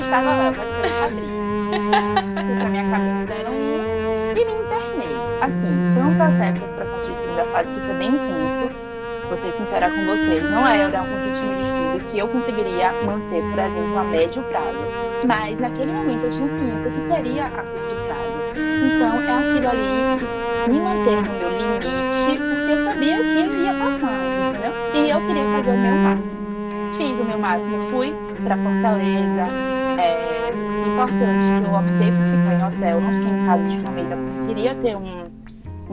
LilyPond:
\new Staff \with { instrumentName = "cello" } { \time 4/4 \tempo 4 = 55 c'8 ais8 gis4 g4 a4 | ais4 f4 ais4 c'4 | ais4 dis'8 d'8 c'4 ais4 | gis4 ais4 dis2 |
ais4 dis'8 d'8 c'8 ais8 gis8 ais8 | c'8 d'8 dis'8 cis'8 c'8 ais8 gis8 g8 | gis2 g4 c'8 ais8 | gis8 g8 f4 g4 c4 | }